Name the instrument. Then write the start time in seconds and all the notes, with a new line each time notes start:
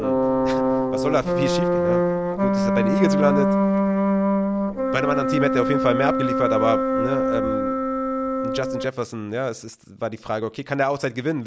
bassoon
0.00 C3
1.24 F3
2.36 G3
4.74 C4